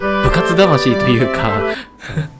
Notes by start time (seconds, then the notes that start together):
0.00 G3 G4 B4 D5
0.29 A3 C5
0.55 B3 D5
0.88 G3
1.17 C4 E5
1.46 A3 A4 C5
1.58 G4 B4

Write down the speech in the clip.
部活魂というか